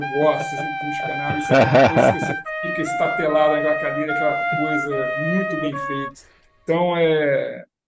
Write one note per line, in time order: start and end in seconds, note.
0.00 2.45 G5
2.45 2.84 D#5
2.84 3.25 F5
3.28 4.07 D#5
4.07 4.90 F5
4.90 5.72 D#5
5.72 6.13 C#5